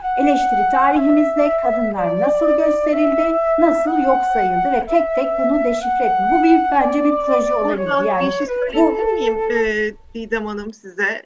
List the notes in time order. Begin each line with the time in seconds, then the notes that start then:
0.00 F#5
0.97 E5
1.96 D5
2.91 E5
3.86 F#5
4.86 E5
5.81 F#5
6.79 D5
7.76 C#5
8.47 B4
8.73 A4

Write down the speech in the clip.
Eleştiri tarihimizde kadınlar nasıl gösterildi, nasıl yok sayıldı ve tek tek bunu deşifre etme. Bu bir bence bir proje olabilir. Buradan yani bir şey söyleyebilir bu, miyim e, Didem Hanım size?